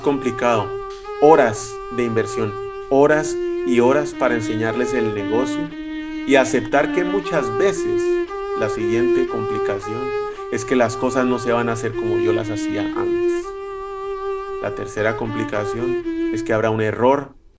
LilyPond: \new Staff \with { instrumentName = "viola" } { \time 4/4 \tempo 4 = 116 g'2 gis'4 g'4~ | g'2 f'2 | dis'4 gis'4 d'4 dis'4~ | dis'4 d'4 g'4 f'4 |
g'4 f'4 g'4 gis'4 | g'2. f'4 | dis'4 f'4 g'2~ | g'4 gis'8 d'8 g'8 f'8 e'4 | }